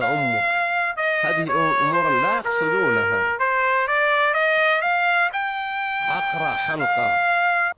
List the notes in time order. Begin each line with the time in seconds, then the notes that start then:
0.00 F5
0.96 D#5
1.47 C#5
1.92 C5
2.44 A#4
3.39 C5
3.87 D5
4.34 D#5
4.81 F5
5.32 G5
6.78 F5